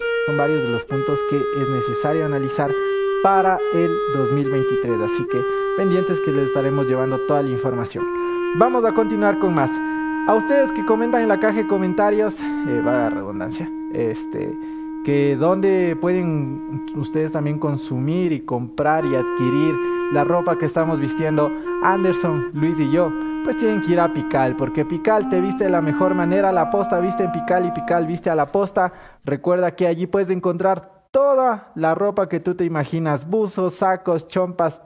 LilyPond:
\new Staff \with { instrumentName = "clarinet" } { \time 4/4 \tempo 4 = 68 ais'4 gis'2 g'4 | gis'4 g'8 f'8 g'2~ | g'4 f'4 dis'2~ | dis'2 d'4 dis'4~ |
dis'1~ | dis'4. f'2 dis'8~ | dis'8 f'4 dis'2~ dis'8~ | dis'8 c'8 d'4 ais2 | }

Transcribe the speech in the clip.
Son varios de los puntos que es necesario analizar para el 2023. Así que pendientes que les estaremos llevando toda la información. Vamos a continuar con más. A ustedes que comentan en la caja de comentarios, eh, va a redundancia, este, que donde pueden ustedes también consumir y comprar y adquirir la ropa que estamos vistiendo Anderson, Luis y yo, pues tienen que ir a Pical, porque Pical te viste de la mejor manera, la posta viste en Pical y Pical viste a la posta. Recuerda que allí puedes encontrar toda la ropa que tú te imaginas, buzos, sacos, chompas,